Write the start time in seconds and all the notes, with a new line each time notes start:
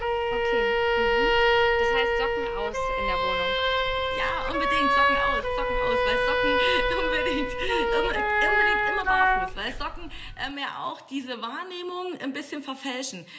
0.00 A#4
2.73 C5
4.52 C#5
5.43 B4
7.68 A#4
8.14 G#4
9.04 F#4